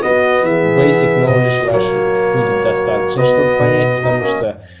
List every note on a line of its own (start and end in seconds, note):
0.00 1.69 B3
0.00 0.42 B3
0.00 0.44 F#4
0.00 0.44 D#5
0.42 1.26 E3
0.42 1.28 G#4
0.42 1.27 E5
1.27 1.69 B2
1.27 4.44 F#4
1.27 1.69 D#5
1.69 3.16 F#3
1.69 3.17 A#3
1.69 3.17 C#5
3.16 3.58 B3
3.16 4.02 B3
3.16 4.43 D#5
3.59 4.01 B2
4.02 4.22 B3
4.02 4.22 D#4
4.22 4.43 A#3
4.22 4.43 C#4